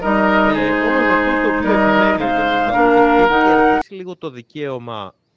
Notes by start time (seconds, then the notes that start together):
0.00 G3 D#4 A#4 D#5
0.53 G#3 G#4 C5
1.63 G3 A#4 D#5
2.17 G#3 C5 F5
2.72 A#3 D4 A#4
3.28 D#3 D#4 F#5